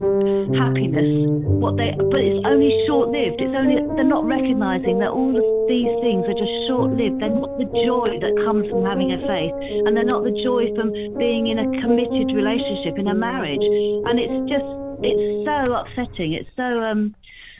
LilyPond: \new Staff \with { instrumentName = "tuba" } { \time 4/4 \tempo 4 = 124 g4 c4 d4 g,4 | g4 a4 ais4 c'8 d'8 | dis'4 c'4 ais4 a4 | ais2 c'4 cis'4 |
ais4 gis4 ais8 c'8 cis'4 | gis2. cis'4 | c'8 ais8 c'4 cis'4 fis4 | gis4 ais8 c'8 cis'4 gis4 | }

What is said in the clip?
happiness. What they, but it's only short-lived. It's only they're not recognizing that all of these things are just short-lived. They're not the joy that comes from having a faith, and they're not the joy from being in a committed relationship in a marriage. And it's just, it's so upsetting. It's so um,